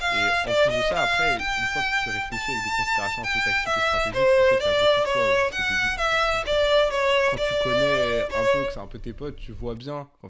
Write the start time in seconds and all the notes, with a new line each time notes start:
0.00 F5
0.47 D5
0.69 D#5
0.95 F5
1.38 G5
2.31 A5
3.23 G5
3.65 E5
4.13 C5
4.60 D5
5.05 C#5
5.52 F#5
5.97 E5
6.46 D5
6.90 C#5
7.36 D5
8.30 C#5